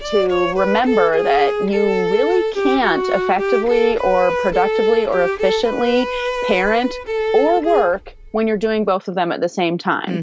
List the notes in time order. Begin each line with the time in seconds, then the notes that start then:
0.00 D5
0.30 C#5
0.55 B4
0.85 A4
1.12 G#4
1.72 A4
2.53 G4
2.82 F#4
3.38 G4
3.68 A4
3.99 B4
4.52 A4
5.12 G4
5.39 A4
5.63 B4
7.06 A4
7.63 G#4